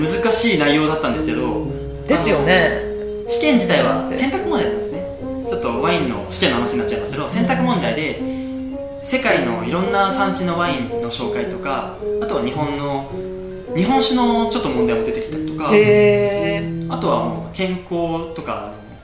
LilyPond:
\new Staff \with { instrumentName = "tuba" } { \time 4/4 \tempo 4 = 110 ais2 dis4 cis4 | gis2 ais4 c'4 | gis4 cis'8 c'8 ais8 gis8 fis4 | gis4 cis2 c'4 |
cis'4 f4 ais8 c'8 cis'8 c'8 | ais8 gis8 fis4 gis4 cis4 | fis4 b8 a8 gis4 a4 | dis4 b,4 e2 | }